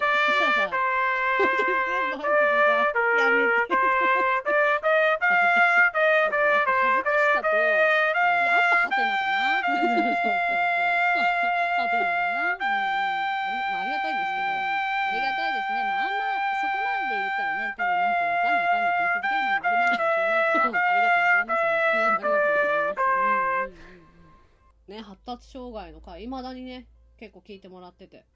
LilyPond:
\new Staff \with { instrumentName = "trumpet" } { \time 4/4 \tempo 4 = 81 d''4 c''2 d''4 | ais'4 c''4 d''8 dis''8 f''4 | dis''8 d''8 c''8 d''8 dis''4 f''4 | g''4 f''2.~ |
f''4 g''2.~ | g''1 | f''2 g''8 f''8 e''4 | f''4 e''4 d''4 c''4 | }